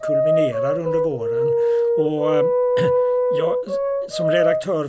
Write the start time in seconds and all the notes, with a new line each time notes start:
0.00 D#5
0.51 C#5
0.82 B4
1.09 A#4
2.16 B4
3.66 C#5
4.10 D#5